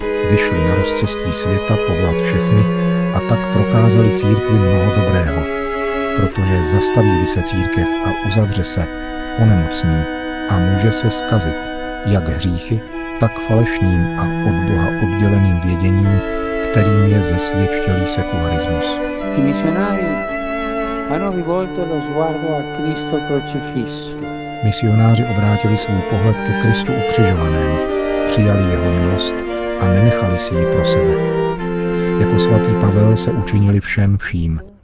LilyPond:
<<
  \new Staff \with { instrumentName = "violin" } { \time 4/4 \tempo 4 = 57 b'4 dis''4 cis''2 | dis''4 e''4 a''4 gis''4 | fis''1~ | fis''16 gis''2. e''8.~ |
e''16 fis''2 e''4.~ e''16~ | e''16 fis''2~ fis''8. f''4~ | f''4 g''8 f''8 dis''2 | d''4 c''8 ais'8 a'2 | }
  \new Staff \with { instrumentName = "violin" } { \time 4/4 gis'8 ais'8 b'2 ais'4 | b'4 gis'4 fis'4 b'4~ | b'1~ | b'2.~ b'16 a'8.~ |
a'4~ a'16 b'2 a'8.~ | a'1 | ais'4. a'8 g'4 f'4~ | f'4 g'4 f'2 | }
  \new Staff \with { instrumentName = "viola" } { \time 4/4 dis'4 gis'2 fis'4~ | fis'4 cis'4 fis'4 e'4 | dis'1~ | dis'16 e'2.~ e'8.~ |
e'16 d'2. cis'8.~ | cis'16 d'2.~ d'8.~ | d'2 dis'8 d'8 c'4 | ais4 g4 c'2 | }
  \new Staff \with { instrumentName = "cello" } { \time 4/4 gis2 f4 fis4 | b4 cis'4 dis'4 e'4 | b1~ | b16 e'4 e4 e'4 cis'8.~ |
cis'16 d'4 b4 g4 a8.~ | a16 d2.~ d8. | ais8 a8 g8 ais8 c'8 ais8 a4 | ais4 e4 f2 | }
>>